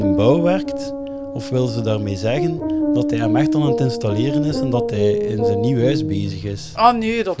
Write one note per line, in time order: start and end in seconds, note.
0.00 0.63 D4
0.63 2.35 C#4
2.35 2.57 F4
2.61 2.80 D#4
2.80 3.21 D4
3.21 3.64 D#4
3.64 4.07 A#3
4.08 4.28 D#4
4.28 4.49 D4
4.53 4.73 C4
4.73 4.94 A#3
4.94 5.37 G#3
5.38 5.78 A#3
5.78 6.21 D#3